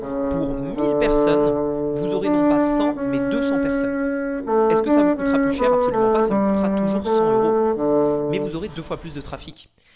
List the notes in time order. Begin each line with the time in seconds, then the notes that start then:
0.00 C#3
0.75 D3
2.22 D4
2.94 C#4
4.46 A3
4.85 D4
5.16 C#4
5.57 B3
5.91 A3
6.28 G3
7.03 A3
7.75 D3